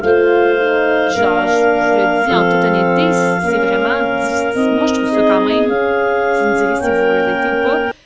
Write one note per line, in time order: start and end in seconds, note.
0.00 1.15 A3
0.00 0.58 F4
0.00 1.14 C5
0.00 4.53 F5
0.58 1.14 D#4
1.14 2.29 A#3
1.14 2.26 D4
1.14 2.27 A#4
2.26 3.42 F3
2.26 3.39 C4
2.26 3.40 A4
3.42 4.54 A#3
3.42 4.55 C#4
3.42 5.11 A#4
4.54 5.67 C4
4.54 5.67 D#4
4.54 5.68 D#5
5.11 6.81 G#4
5.67 7.92 C#4
5.67 6.80 C#4
5.67 6.80 F5
6.80 7.92 A#3
6.80 7.92 A#4
6.80 7.92 G5